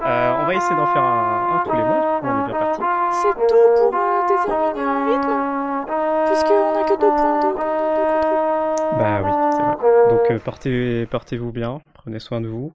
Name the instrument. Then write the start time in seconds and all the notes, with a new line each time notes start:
trombone
0.00 E4
0.54 F4
1.68 D#4
2.22 C#4
2.51 D#4
2.80 F4
3.36 A#3
3.92 F4
4.49 D#4
4.75 C#4
5.88 D#4
6.98 D4
7.57 D#4
9.21 D4
9.81 A#3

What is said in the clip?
Euh, on va essayer d'en faire un, un tous les mois, du coup on est bien parti. C'est tôt pour euh, déterminer un rythme, puisqu'on n'a que deux points de, con- de contrôle. Bah oui, c'est vrai. Donc euh, portez portez-vous bien, prenez soin de vous.